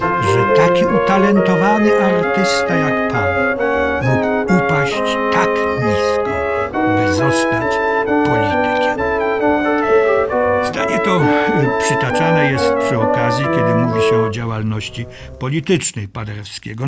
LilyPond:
<<
  \new Staff \with { instrumentName = "trumpet" } { \time 4/4 \tempo 4 = 134 c''2 cis''4 dis''4~ | dis''4 f''4 dis''4 f''4 | fis''4 gis''8 fis''8 f''4 dis''4~ | dis''2 e''4 fis''4 |
gis''4 a''4 fis''4 g''4 | a''8 g''8 fis''4 e''4 d''4 | e''4 fis''4 a''4 g''4 | fis''8 e''8 d''2 cis''4 | }
  \new Staff \with { instrumentName = "horn" } { \time 4/4 a'8 ais'8 c''4 cis''2 | c''4 cis''4 dis''4 cis''4~ | cis''4 gis'2.~ | gis'4 c''4 cis''4 b'4~ |
b'4 a'2 b'4 | a'4. d''8 cis''4 b'4 | a'2. b'4 | cis''2 b'4 a'4 | }
  \new Staff \with { instrumentName = "trombone" } { \time 4/4 f'2. ais'4 | gis'1 | cis'4 dis'4 cis'4 c'4~ | c'4 gis'2 fis'4 |
e'2 d'2 | e'4 d'8 a'4 g'8 fis'4 | e'4 d'4 e'4 d'4 | cis'4 d'4 e'2 | }
  \new Staff \with { instrumentName = "tuba" } { \time 4/4 f8 g8 a8 f8 ais8 gis8 fis4 | gis4 cis'4 c'4 cis'8 c'8 | ais4 c'4 cis'4 gis4~ | gis2 cis'4 dis'4 |
e'4 cis'4 d'8 cis'8 b4 | cis'4 d'4 a4 b4 | cis'4 d'4 cis'4 b4 | ais4 b4 e4 a4 | }
>>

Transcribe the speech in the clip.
że taki utalentowany artysta jak pan mógł upaść tak nisko, by zostać politykiem? Zdanie to e, przytaczane jest przy okazji, kiedy mówi się o działalności politycznej Paderewskiego.